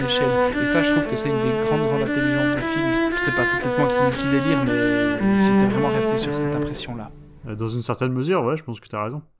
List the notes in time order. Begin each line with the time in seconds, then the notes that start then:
0.00 B3
0.53 D4
1.05 A3
2.06 D4
2.60 E4
3.11 F4
3.61 B3
4.15 C#4
4.66 D4
5.19 G3
5.71 A3
6.21 D3